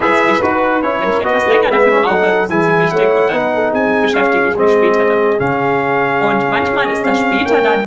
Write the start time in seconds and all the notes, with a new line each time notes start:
0.00 E4 G#4 B4 E5
0.41 D#4 F#4 B4
0.82 C#4 E4 C#5
1.03 A#4
1.23 B3 F#4 B4 D#5
1.45 A3
1.67 G#3 B3 E5
1.89 C#4
2.06 F#3 D#4 A4 F#5
2.48 E3 E4 G#4 G#5
2.90 A3 C#5 F#5
3.31 B3 D#4 B4
3.54 A4
3.71 C4 G#4 G#5
4.12 C#4 F5
4.55 G#3 C4 D#5
5.38 C#3 C#4 F5
6.62 C#4
6.84 D#5
7.02 C4 F5
7.45 A#3 A#4 G5